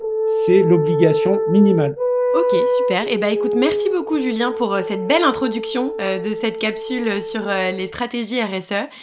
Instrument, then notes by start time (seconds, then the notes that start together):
horn
0.00 A4
1.96 B4
2.99 G#4
3.98 A4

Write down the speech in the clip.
c'est l'obligation minimale. Ok, super. Et eh ben, écoute, merci beaucoup Julien pour euh, cette belle introduction euh, de cette capsule sur euh, les stratégies RSE.